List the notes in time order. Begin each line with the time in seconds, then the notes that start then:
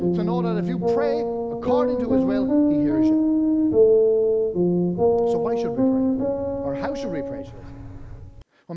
0.00 F3
0.81 A#3
1.65 B3
2.09 C4
2.48 D4
2.89 D#4
3.71 A3
4.54 F3
4.97 A#3
5.76 C4
6.18 C#4